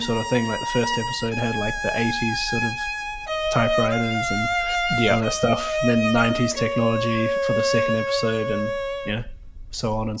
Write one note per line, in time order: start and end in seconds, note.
0.00 1.30 A#5
1.31 3.26 G#5
3.26 3.91 D#5
3.91 5.21 F5
5.23 6.54 D#5
6.55 9.15 C#5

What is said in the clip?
sort of thing. Like the first episode had like the 80s sort of typewriters and all that stuff. And then 90s technology for the second episode and yeah, so on and